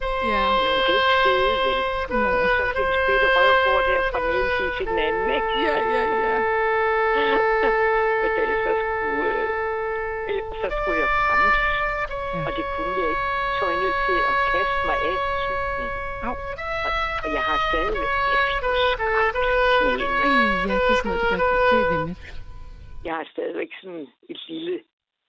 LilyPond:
\new Staff \with { instrumentName = "oboe" } { \time 4/4 \tempo 4 = 87 c''2. b'4 | c''2 b'4 a'4~ | a'1~ | a'2.~ a'8 d''8~ |
d''4. cis''2~ cis''8~ | cis''1 | e''4 dis''4 cis''4 b'8 a'8 | b'4 cis''4 b'8 ais'8 b'4 | }